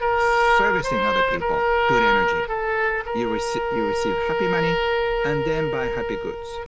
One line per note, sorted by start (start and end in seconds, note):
0.00 0.83 A#4
0.83 1.39 C5
1.40 2.48 A#4
2.48 3.03 A4
3.05 6.66 A#4